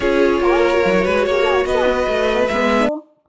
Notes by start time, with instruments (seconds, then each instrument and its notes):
0.00 cello C#4, viola F4, violin G#4 C#5
0.40 cello A#3, violin A#4
0.84 cello F#3, viola F#4
1.04 cello G#3, violin B4
1.25 cello A#3, violin C#5
1.65 cello B3, violin B4 D#5
2.07 cello A3
2.47 cello G#3, viola B3, violin E5